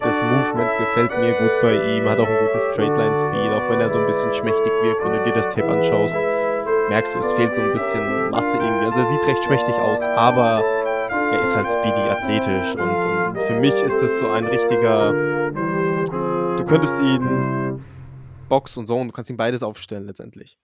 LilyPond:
<<
  \new Staff \with { instrumentName = "trumpet" } { \time 4/4 \tempo 4 = 108 d''4 e''4 fis''4 e''4~ | e''4 d''2. | cis''4 d''4 e''2 | c''4 d''4 e''4 f''8 g''8 |
a''2 g''4 a''8 g''8 | f''4 g''2 f''4 | dis''8 d''8 c''4 d''8 c''8 ais'4 | c''4 gis'4 ais'4 c''4 | }
  \new Staff \with { instrumentName = "horn" } { \time 4/4 a'2 d''2 | cis''4 a'4 b'2 | a'2 gis'4 b'4 | a'4. g'8 ais'8 a'8 ais'4 |
a'4 d''2 cis''4 | a'4 d''4 c''8 ais'8 a'4 | g'4. f'2~ f'8 | g'4 f'2 e'4 | }
  \new Staff \with { instrumentName = "trombone" } { \time 4/4 fis'4 e'4 b'2 | a'8 g'8 fis'2 e'4~ | e'4 fis'4 b4 e'4~ | e'8 f'4 g'4. f'4~ |
f'2 e'8 d'8 e'4 | f'2 e'4 f'4 | ais4 c'4 ais2 | g4 c'4 cis'4 g4 | }
  \new Staff \with { instrumentName = "tuba" } { \time 4/4 d'4 cis'4 b8 a8 g4 | a4 d4 b4 gis4 | a4 fis4 e4 gis4 | a4 b4 cis'8 c'8 d'8 e'8 |
f'4 ais2 a4 | d'8 c'8 ais4 c'4 f4 | g4 a4 ais4 d4 | e4 f4 cis4 c4 | }
>>